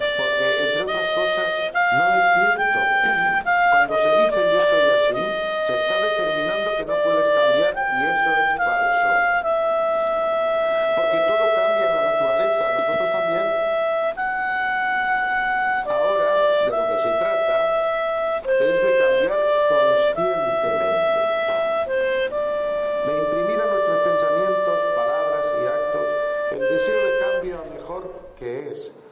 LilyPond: \new Staff \with { instrumentName = "clarinet" } { \time 4/4 \tempo 4 = 70 d''4 dis''4 f''4 g''4 | f''8 dis''8 d''4 dis''2 | d''4 g''4 f''4 e''4~ | e''1~ |
e''8 fis''2 d''4 e''8~ | e''4. c''4 d''4 e''8~ | e''4. c''8 d''2~ | d''2. c''4 | }